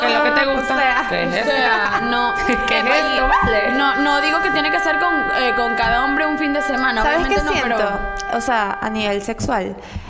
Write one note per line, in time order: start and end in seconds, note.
0.00 0.45 D4
0.45 1.39 G4
1.40 1.87 A4
1.90 9.61 G4